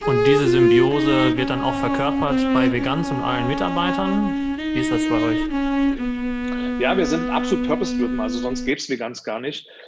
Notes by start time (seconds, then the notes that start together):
0.01 G#4
0.44 F4
0.92 D#4
1.35 C#4
2.27 C4
2.77 C#4
4.57 D#4
5.49 C#4
5.98 B3